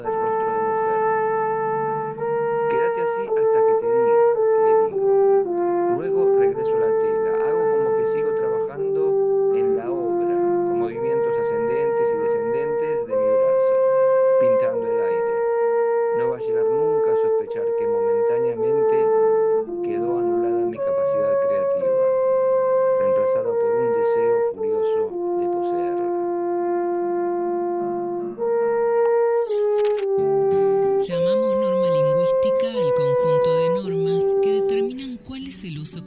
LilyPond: \new Staff \with { instrumentName = "horn" } { \time 4/4 \tempo 4 = 55 a'2 ais'4 a'8 ais'8 | a'8 g'8 f'8 g'8 a'2 | g'4 f'4 ais'2 | c''4. ais'4. a'4 |
ais'4 a'4 f'4 cis''4 | c''4. ais'4 a'8 f'4~ | f'2 ais'4 gis'8 g'8~ | g'8 c''4. b'4 g'4 | }